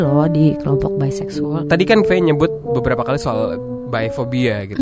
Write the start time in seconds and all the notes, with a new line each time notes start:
0.01 D4
0.66 G3
1.32 D3
1.95 A3
2.65 A#3
3.30 B3
3.98 C#4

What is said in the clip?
loh di kelompok bisexual. Tadi kan Faye nyebut beberapa kali soal bifobia gitu.